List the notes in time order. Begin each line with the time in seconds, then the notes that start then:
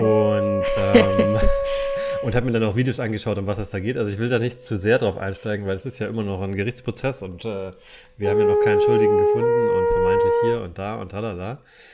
0.00 C#5
2.35 B4
8.21 G#4
9.39 A#4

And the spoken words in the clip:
und ähm, und habe mir dann auch Videos angeschaut, um was es da geht. Also ich will da nicht zu sehr drauf einsteigen, weil es ist ja immer noch ein Gerichtsprozess und äh, wir haben ja noch keinen Schuldigen gefunden und vermeintlich hier und da und tralala.